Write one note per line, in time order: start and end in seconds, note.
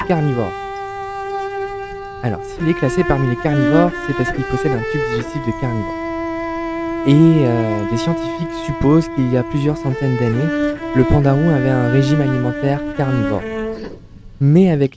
0.00 2.56 G4
2.60 3.46 F4
3.46 3.89 D4
3.90 4.34 F4
4.35 4.76 G4
4.76 5.19 A4
5.21 9.91 E4
9.91 10.33 A4
10.33 10.76 D4
10.78 11.21 E4
11.23 12.95 D4
12.95 13.38 C#4
13.39 13.83 A3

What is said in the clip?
carnivores. Alors s'il est classé parmi les carnivores, c'est parce qu'il possède un tube digestif de carnivore. Et euh, des scientifiques supposent qu'il y a plusieurs centaines d'années, le pandarou avait un régime alimentaire carnivore. Mais avec